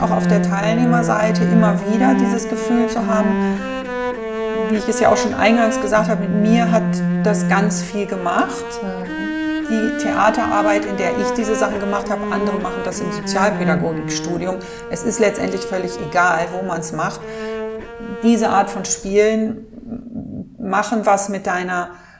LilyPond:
\new Staff \with { instrumentName = "cello" } { \time 4/4 \tempo 4 = 101 f4 e4 f4 g4 | a4 g4 c'8 b8 a4 | b4 c'4 f2~ | f4~ f16 ais2 dis'8.~ |
dis'16 d'4 dis'4 b4 c'8 ais16~ | ais16 gis4 ais8 gis8 g8 f8 dis8.~ | dis16 ais2.~ ais8.~ | ais4 a4 ais2 | }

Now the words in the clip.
auch auf der Teilnehmerseite immer wieder dieses Gefühl zu haben, wie ich es ja auch schon eingangs gesagt habe, mit mir hat das ganz viel gemacht. Mhm. Die Theaterarbeit, in der ich diese Sachen gemacht habe, andere machen das im Sozialpädagogikstudium. Es ist letztendlich völlig egal, wo man es macht. Diese Art von Spielen machen was mit deiner